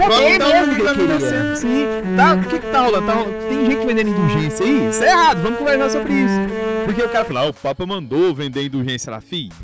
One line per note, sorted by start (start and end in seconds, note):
0.01 0.40 A3
0.40 0.81 D4
0.81 1.20 C#4
1.20 1.61 D4
1.62 2.03 A3
2.03 2.43 F#3
2.44 2.62 B3
2.62 2.82 A3
2.85 3.23 G#3
3.23 4.04 A3
4.04 4.43 G#3
4.43 5.24 A3
5.29 5.66 A#3
5.66 6.07 A3
6.08 6.48 G3
6.48 6.89 A3
6.90 7.30 A#3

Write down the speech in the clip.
poder então mesmo o que tá ele queria. Sim. Tá, o que que tá rolando? Tá rolando? Tem gente vendendo indulgência aí? Isso é errado, vamos conversar sobre isso. Porque o cara fala, ah, o Papa mandou vender indulgência lá, fi.